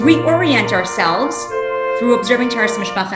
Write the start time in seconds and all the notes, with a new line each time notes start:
0.00 A#2 F4 A#4 D5
0.77 A#3
1.48 A3 C5
2.22 A#3 A#4 D5